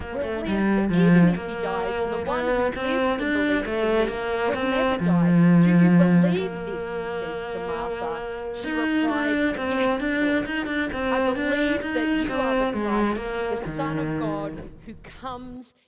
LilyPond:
\new Staff \with { instrumentName = "cello" } { \time 4/4 \tempo 4 = 132 ais8 a8 g4 f4 ais4~ | ais4 b4 c'4 d'4 | a4 ais4 c'4 f4~ | f2 ais2~ |
ais2. dis'4 | d'4 c'4 d'4 dis'8 d'8 | c'4 d'4 dis'4 c'4 | gis4 ais4 dis2 | }